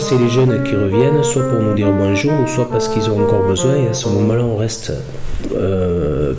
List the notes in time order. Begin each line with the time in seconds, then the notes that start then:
0.00 G#3
0.44 C#4
0.91 A#3
1.35 C4
1.79 D4
2.26 D#4
2.69 A3
3.16 A#3
3.55 F3
4.01 A#2